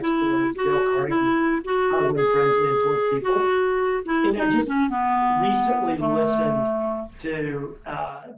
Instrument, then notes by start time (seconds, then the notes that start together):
clarinet
0.00 E4
0.55 F#4
1.07 E4
1.64 F#4
2.14 G#4
3.21 F#4
4.05 E4
4.36 D#4
4.66 C#4
4.89 B3
5.99 A3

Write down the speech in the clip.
school, and it was Dale Carnegie's How to Win Friends and Influence People. And I just recently listened to uh,